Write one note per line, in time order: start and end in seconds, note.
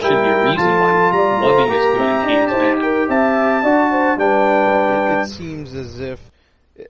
0.00 0.58 G3
0.00 0.56 E4
0.00 0.56 A#4
0.00 0.57 G5
0.56 1.11 F3
0.56 1.67 F4
0.56 1.14 A4
0.56 1.12 A5
1.11 1.39 G3
1.11 1.40 D5
1.11 2.47 A#5
1.40 1.69 A3
1.40 1.68 C5
1.69 1.97 A#3
1.69 3.63 G4
1.69 1.98 A#4
1.97 2.23 C4
1.97 2.25 E5
2.23 2.50 D4
2.23 2.49 D5
2.47 3.08 D#4
2.47 2.77 C5
2.47 2.75 A5
2.80 3.08 A#4
2.80 3.08 G5
3.08 3.63 C4
3.08 3.62 E5
3.08 4.19 A5
3.62 4.17 D4
3.62 4.18 F#4
3.62 3.90 D5
3.90 4.18 C5
4.17 5.28 G3
4.17 5.29 D4
4.17 5.30 B4
4.17 5.30 G5